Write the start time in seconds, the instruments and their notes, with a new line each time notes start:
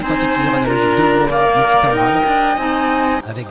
0.00 cello C4, clarinet D#4, viola C5, flute G#5
0.64 cello D4, clarinet F4, viola A#4, flute A#5
1.28 cello A#3, clarinet A#4, viola D5, flute F5
1.91 cello D#4, viola D#5, flute G5
2.26 cello D4
2.56 cello C4, clarinet D#4, flute G#5